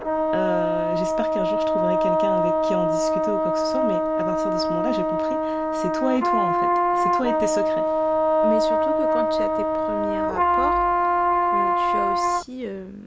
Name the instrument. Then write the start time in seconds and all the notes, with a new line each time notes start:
trombone
0.00 D#4
6.21 F4
7.23 D#4
10.36 F4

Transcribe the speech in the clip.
Euh, J'espère qu'un jour, je trouverai quelqu'un avec qui en discuter ou quoi que ce soit. Mais à partir de ce moment-là, j'ai compris, c'est toi et toi, en fait. C'est toi et tes secrets. Mais surtout que quand tu as tes premiers rapports, euh, tu as aussi euh,